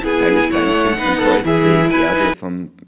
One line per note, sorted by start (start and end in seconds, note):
0.00 0.50 B3
0.00 0.93 E4
0.00 0.49 G#4
0.00 0.51 G#5
0.50 0.98 A3
0.50 0.97 C#5
0.50 1.44 F#5
0.96 1.44 B3
0.96 1.42 D#4
0.96 1.17 B4
1.17 1.40 A4
1.42 1.89 E3
1.42 2.12 E4
1.42 1.90 G#4
1.42 1.90 E5
1.89 2.34 E4
1.89 2.34 B4
1.89 2.34 G#5
2.12 2.34 D#4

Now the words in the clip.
kleine Steinchen vom Kreuzweg, Erde vom